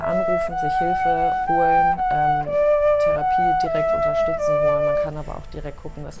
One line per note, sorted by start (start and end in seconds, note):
0.00 0.49 E5
0.49 1.46 F#5
1.46 1.95 G5
1.95 2.44 F#5
2.45 3.16 D5
3.16 3.65 F#5
3.65 4.38 E5
4.38 5.11 D5